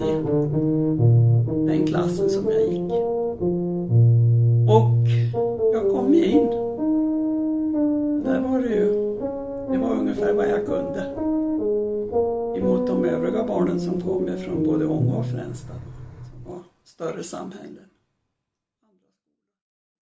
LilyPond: \new Staff \with { instrumentName = "tuba" } { \time 4/4 \tempo 4 = 124 dis8 d8 dis4 ais,4 dis4 | f8 g8 a8 f8 ais4 f4 | ais,2. ais8 a8 | g4 ais4 dis'2 |
d'4 c'4 gis4 cis'4 | c'4 gis4 cis'4 dis'4 | gis4 ais4 b2 | f4 fis4 dis4 b,4 | }